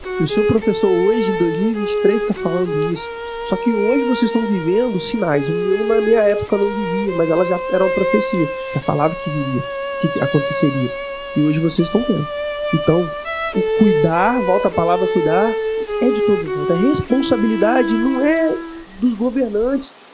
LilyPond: \new Staff \with { instrumentName = "violin" } { \time 4/4 \tempo 4 = 102 fis'8 gis'8 a'2 gis'4 | fis'8 gis'8 ais'2.~ | ais'4 gis'2 ais'4 | c''2. cis''4~ |
cis''1 | d''2~ d''8 e''8 a'4 | b'4 a'2 gis'4 | fis'4 e'2. | }